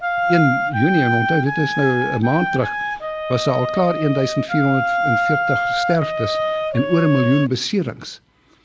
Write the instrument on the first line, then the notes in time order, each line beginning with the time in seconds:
clarinet
0.00 F5
0.72 G5
1.44 G#5
2.22 G5
2.61 G#5
2.99 D#5
4.48 F5
5.98 D#5
6.72 C#5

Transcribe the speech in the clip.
1 Junie en onthou dit is nou 'n maand terug was daar al klaar 1440 sterftes en oor 'n miljoen beserings.